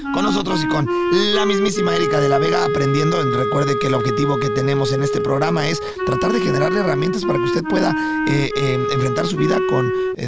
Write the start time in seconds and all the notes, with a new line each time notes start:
0.00 C#4
0.46 D#4
0.83 F4
1.30 G4
1.72 G#4
5.95 F#4
7.19 F4
7.61 D#4
8.47 G#4
9.33 F#4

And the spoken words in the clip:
con nosotros y con la mismísima Erika de la Vega aprendiendo. Recuerde que el objetivo que tenemos en este programa es tratar de generarle herramientas para que usted pueda eh, eh, enfrentar su vida con eh,